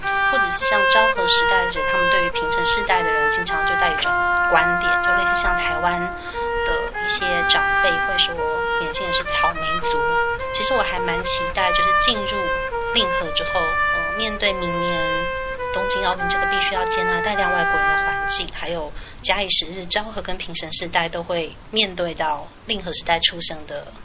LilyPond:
\new Staff \with { instrumentName = "oboe" } { \time 4/4 \tempo 4 = 104 g'4 c''4 ais'4 c''4 | ais'4 a'4 g'4 f'4~ | f'2. ais'4 | gis'8 g'2 ais'4 c''8 |
d''8 dis''8 ais'4 c''4 ais'8 c''8 | d''4 c''4 ais'8 c''8 d''4~ | d''4 c''2 b'4 | g'4 a'4 g'2 | }